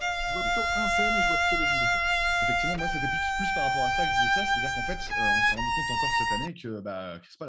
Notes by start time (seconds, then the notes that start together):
0.00 F5
2.78 G5
5.10 G#5
5.56 A#5